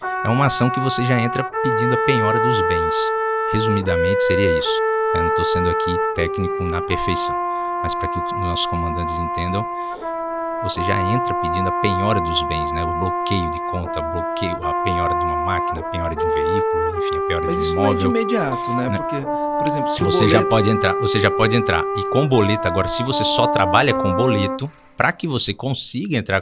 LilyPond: \new Staff \with { instrumentName = "trombone" } { \time 4/4 \tempo 4 = 78 fis'2 a'2~ | a'4 b'4 a'2 | g'4 f'2.~ | f'4 e'4 f'2~ |
f'2 e'4 f'4~ | f'8 e'8 a'4 g'2 | f'8 e'8 d'4 g'2~ | g'4 e'4 d'4 c'4 | }